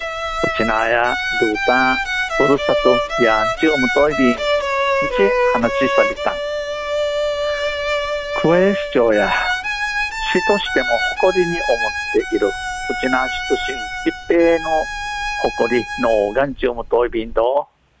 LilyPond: \new Staff \with { instrumentName = "violin" } { \time 4/4 \tempo 4 = 117 e''2 fis''4 g''4 | fis''8 e''8 d''4 e''4 fis''4 | e''8 d''8 cis''4 b'4 cis''4 | d''1~ |
d''4.~ d''16 fis''4 gis''4 a''16~ | a''8. fis''4 gis''2 fis''16~ | fis''1 | gis''1 | }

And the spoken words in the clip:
うちなや、どうた、ふるさと、やんちおむといびん、んち話しさびたん。クエ市長や、市としても誇りに思っている、うちな市としん、一平の誇りのがんちおむといびんと、